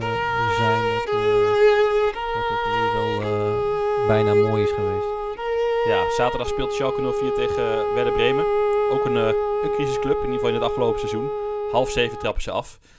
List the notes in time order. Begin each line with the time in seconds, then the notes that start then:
0.00 A#4
1.06 G#4
2.14 A#4
3.23 G#4
5.36 A#4
6.42 G#4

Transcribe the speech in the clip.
zijn dat, dat het nu wel bijna mooi is geweest. Ja, zaterdag speelt Schalke 04 tegen Werder Bremen. Ook een, eh, een crisisclub, in ieder geval in het afgelopen seizoen. Half zeven trappen ze af.